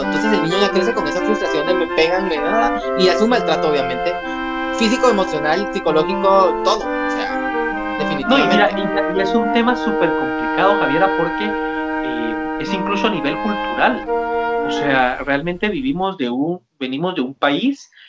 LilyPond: <<
  \new Staff \with { instrumentName = "flute" } { \time 4/4 \tempo 4 = 128 g''1 | a''4 g''8 f''8 e''4 f''4~ | f''4 g''2.~ | g''8 a''2 g''4.~ |
g''4. f''4 dis''4 f''8~ | f''8 g''2.~ g''8~ | g''2. ais''4 | gis''2 f''2 | }
  \new Staff \with { instrumentName = "oboe" } { \time 4/4 b'8 c''8 d''8 b'8 c''2~ | c''4 d''4 c''2~ | c''1~ | c''2~ c''8 d''4 g'8~ |
g'8 c''4 f'4 g'4 ais'8~ | ais'1~ | ais'1 | c''2 ais'4. gis'8 | }
  \new Staff \with { instrumentName = "clarinet" } { \time 4/4 d'4 g'8 f'8 e'8 f'8 g'8 e'8 | f'8 e'8 d'4 g'4 a'4~ | a'4 e'2.~ | e'8 f'2 d'4 dis'8~ |
dis'4. d'4 dis'4. | d'8 dis'2.~ dis'8~ | dis'1~ | dis'2. d'4 | }
  \new Staff \with { instrumentName = "bassoon" } { \time 4/4 g8 a8 b8 g8 c'8 d'8 e'8 c'8 | f'4 b4 c'4 f4~ | f4 c'2.~ | c'8 f8 g8 a4 b4 c'8 |
ais8 gis8 g8 gis8 f8 g8 dis8 ais8~ | ais8 dis2.~ dis8~ | dis4 dis'2 g4 | gis2 ais2 | }
>>